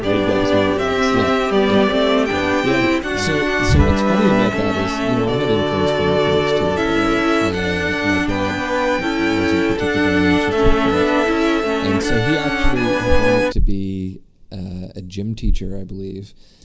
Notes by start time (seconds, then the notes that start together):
0.00 B3 D4 G4 D5
0.77 C4 E5
1.50 G3 B3 D5
1.89 A3 C4
2.25 D4 G5
2.31 B3
2.64 C4 E4
3.02 D4 F#4 F#5
3.76 G3 B4 E5
4.50 A3 C#4 A4
5.27 D3 F#4 D5
6.76 C#4 E4 E5
7.53 D4 F#5
8.28 B3 B4 G5
9.00 C#4 E4 A4
9.78 D4 F#5
10.51 A3 C#4 E5
10.90 B3 D4
11.25 C#4 E4
11.63 A3 C#4
12.02 D4 F#5
12.38 C#4
12.75 B3 B4 G#5